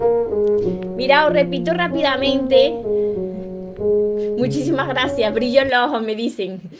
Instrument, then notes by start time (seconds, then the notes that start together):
tuba
0.00 A#3
0.30 G#3
0.63 F#3
1.27 F3
1.89 C#4
2.24 C4
2.51 A#3
2.83 G#3
3.14 F#3
3.78 G#3
4.41 C#3
5.02 C#4